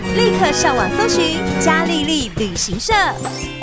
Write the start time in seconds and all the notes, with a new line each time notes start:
0.00 F#3 F#4 A#4 A#5
0.42 B3 D#5 G#5
0.88 C#4 F4 C#5
1.11 B4
1.29 F#3 C#4 A#4 F#5